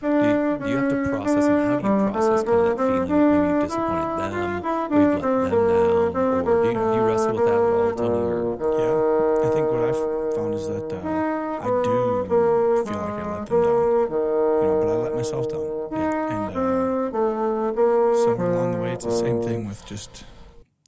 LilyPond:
\new Staff \with { instrumentName = "bassoon" } { \time 4/4 \tempo 4 = 98 d'4 cis'4 d'4 g8 a8 | ais8 c'8 d'4 e'4 f'8 e'8 | d'8 c'8 ais4 c'8 ais8 a4 | ais4 ais,4 dis2~ |
dis2 dis'4 b4 | ais4 gis4 ais4 dis4~ | dis2 dis'4 c'4 | a4 ais4 f4 ais,4 | }